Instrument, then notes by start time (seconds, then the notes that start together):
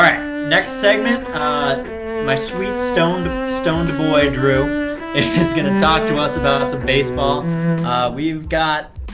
cello
0.00 D4
0.65 C4
1.22 B3
1.87 A3
2.49 B3
3.10 C4
3.74 C#4
4.34 D4
4.99 E4
5.60 G3
5.87 A3
6.18 B3
6.83 B2
7.40 E3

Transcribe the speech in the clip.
right, next segment. Uh, my sweet stoned stoned boy Drew is going to talk to us about some baseball. Uh, we've got